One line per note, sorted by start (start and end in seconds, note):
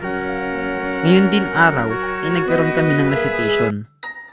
0.00 2.45 F#3
0.00 1.87 C#4
0.00 2.47 A#4
0.00 1.88 F#5
1.87 3.10 F#4
1.87 2.47 C#5
2.45 3.07 B3
2.45 3.70 B4
2.45 3.09 D#5
3.09 3.43 A#3
3.09 3.70 G#4
3.09 3.70 E5
3.43 3.70 G#3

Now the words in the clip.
Ngayon din araw ay nagkaroon kami ng recitation.